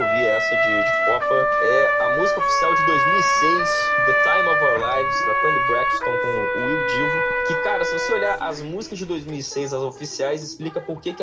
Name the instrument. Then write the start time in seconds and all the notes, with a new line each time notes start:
trumpet
0.00 E5
1.21 D5
2.39 C#5
3.58 D5
4.81 C#5
6.01 B4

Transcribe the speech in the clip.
ouvi, essa de, de Copa. É a música oficial de 2006, The Time of Our Lives, da Tony Braxton com o Will Divo. Que, cara, se você olhar as músicas de 2006, as oficiais, explica por que, que